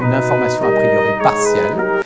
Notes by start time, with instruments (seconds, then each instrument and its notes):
0.00 tuba B2, trombone D#4, horn F#4, trumpet B4
0.58 tuba G3, horn A#4, trumpet D#5
1.17 tuba G#3, horn G#4, trumpet C#5
1.45 trumpet B4
1.74 tuba F#3, horn G4, trumpet A#4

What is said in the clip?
une information a priori partielle,